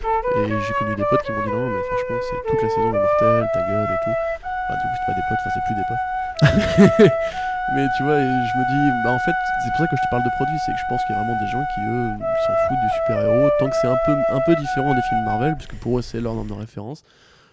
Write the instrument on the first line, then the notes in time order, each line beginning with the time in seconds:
flute
0.02 A4
0.22 B4
0.49 C#5
0.98 D5
1.24 C#5
1.46 B4
2.44 A4
2.92 D5
3.40 E5
4.42 F#5
6.34 E5
7.30 F#5
12.20 E5
12.68 F#5
12.91 E5
13.15 D5
13.64 E5
14.61 F#5